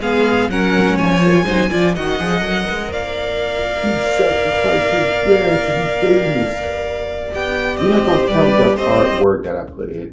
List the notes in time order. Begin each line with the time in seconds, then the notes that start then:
0.00 G#3 B3 G#4 F5
0.49 F#3 C#4 A#4 F#5
0.96 F3 C#5 G#5
1.21 F4
1.45 F#3 D#4 C5
1.70 F3 F4 D5
1.94 D#3 F#4 D#5 F#5
2.19 F3 G#4
2.40 F#3 A#4
2.69 G#3
2.91 A#3 D5 F5
7.32 B3 G4 G5
7.76 C4 D#5
8.05 C5
8.27 G3 B4 D5
8.75 C4 C5 D#5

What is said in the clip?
what you gonna say then? He sacrificed his dad to be famous. We're not gonna count the hard work that I put in.